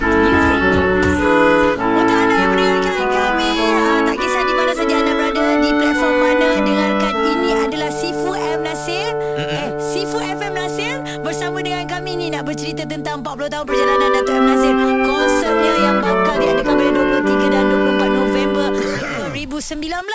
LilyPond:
<<
  \new Staff \with { instrumentName = "oboe" } { \time 4/4 \tempo 4 = 101 a'2 b'4 a'4~ | a'4 b'4 cis''4 d''4 | e''4 fis''2 e''4~ | e''4 fis''2.~ |
fis''1~ | fis''2. d''4 | e''8 c''8 g''4 e''4 d''8 c''8 | b'8 c''8 b'2. | }
  \new Staff \with { instrumentName = "clarinet" } { \time 4/4 e'4 fis'4 gis'4 e'4 | fis'4. e'4. b'4 | a'2 b'2 | a'1~ |
a'1~ | a'2. g'4~ | g'2 c''8 b'8 a'8 g'8 | fis'4 g'2. | }
  \new Staff \with { instrumentName = "clarinet" } { \time 4/4 cis'4. d'4. cis'4~ | cis'4 b4 a8 cis'8 fis'4 | e'4 d'2. | cis'4 d'2.~ |
d'1~ | d'1 | c'4. d'8 e'4 a4 | d'1 | }
  \new Staff \with { instrumentName = "bassoon" } { \time 4/4 a8 gis8 fis4 e4 a,4 | fis4 gis4 a4 b4 | cis'4 d'4 b4 g4 | a4 d2.~ |
d1~ | d2. b4 | c'4. b8 a8 g8 fis8 e8 | d4 g2. | }
>>